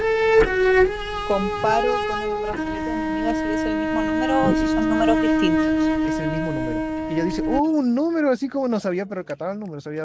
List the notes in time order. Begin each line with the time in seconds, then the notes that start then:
0.00 A4
0.44 F#4
0.85 G#4
2.55 D#4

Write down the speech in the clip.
Comparo con el brazalete de mi amiga si es el mismo número o si son números distintos. Es el mismo número. Y ella dice, oh, un número, así como no sabía percatado el número, se había